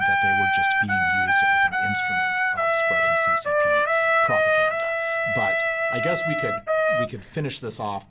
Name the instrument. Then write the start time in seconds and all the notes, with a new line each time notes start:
trumpet
0.00 G5
0.87 F#5
1.27 G5
1.71 F#5
2.56 E5
3.44 D5
3.86 E5
4.28 D#5
4.70 E5
6.67 D#5